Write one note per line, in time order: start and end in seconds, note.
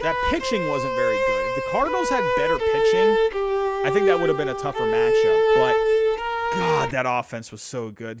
0.00 0.36 B4
0.39 1.84 C5
1.86 2.58 B4
2.59 3.31 A4
3.32 4.74 G4
4.74 6.17 A4
6.17 6.89 A#4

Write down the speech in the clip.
That pitching wasn't very good. If the Cardinals had better pitching, I think that would have been a tougher matchup. But God, that offense was so good.